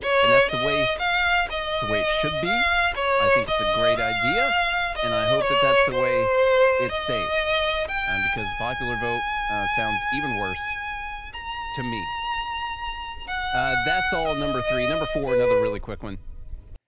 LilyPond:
\new Staff \with { instrumentName = "violin" } { \time 4/4 \tempo 4 = 122 cis''4 dis''4 f''4 dis''4~ | dis''4 f''4 cis''4 dis''4 | f''2 dis''4 cis''4 | c''2 dis''2 |
g''4 gis''2.~ | gis''2. ais''4~ | ais''2. fis''4~ | fis''4 dis''2 b'4 | }